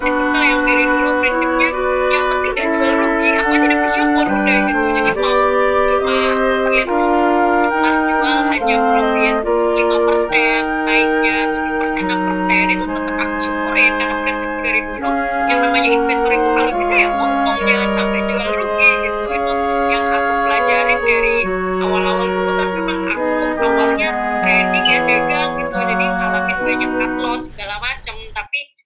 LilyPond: <<
  \new Staff \with { instrumentName = "flute" } { \time 4/4 \tempo 4 = 70 b'4. cis''8 d''4 e''4 | fis''4 g''4 d''4 dis''4 | f''4 g''4 f''8 dis''8 d''4 | g''2 ais''4 gis''4~ |
gis''4. f''4 fis''4 f''8~ | f''8 dis''2 f''4.~ | f''8 cis''2~ cis''8 dis''4~ | dis''4 cis''2 b'4 | }
  \new Staff \with { instrumentName = "oboe" } { \time 4/4 fis'2 b'4 a'4~ | a'4 b'8 c''8 d''4 c''4 | ais'2 c''4 ais'4~ | ais'2. c''4~ |
c''4. gis'4 ais'8 c''8 cis''8~ | cis''4. c''4 cis''4.~ | cis''4. ais'4. gis'8 g'8 | gis'2 fis'2 | }
  \new Staff \with { instrumentName = "clarinet" } { \time 4/4 d'4. e'8 fis'4 e'4 | d'2 g'2 | f'4 dis'8 d'8 c'4 f'4 | dis'1~ |
dis'4. cis'4. dis'8 f'8 | cis'8 ais'4 gis'2~ gis'8~ | gis'4 fis'4. e'8 dis'8 cis'8 | b2 ais4 dis'4 | }
  \new Staff \with { instrumentName = "bassoon" } { \time 4/4 b2. cis'4 | d'4 g8 a8 b4 c'4 | d'4 dis'4 a4 ais4 | dis2 fis4 gis4~ |
gis4. cis'8 b8 ais4 gis8~ | gis8 g4 gis4 cis'4. | b8 ais8 fis2 b8 ais8 | gis8 fis8 e4 fis4 b,4 | }
>>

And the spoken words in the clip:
tipikal yang dari dulu prinsipnya yang penting nggak jual rugi aku aja udah bersyukur udah gitu. Jadi mau cuma mungkin pas jual hanya profit 5%, naiknya 7%, 6%, itu tetap aku syukurin karena prinsipku dari dulu yang namanya investor itu kalau bisa ya untung, jangan sampai jual rugi gitu. Itu yang aku pelajarin dari awal-awal dulu kan memang aku awalnya trading ya, dagang gitu. Jadi ngalamin banyak cut loss segala macam, tapi